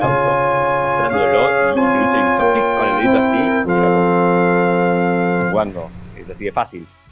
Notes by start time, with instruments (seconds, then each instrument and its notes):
0.00 tuba C#3, trombone F4, horn C#5, trumpet G#5
1.09 tuba C#4, trombone G#4, trumpet F5
1.73 tuba C4, trombone F4, trumpet G#5
2.39 tuba A#3, trumpet G5
3.02 tuba C4, trombone E4, horn C5
3.36 horn A#4
3.64 tuba F3, trombone C4, horn A4, trumpet F5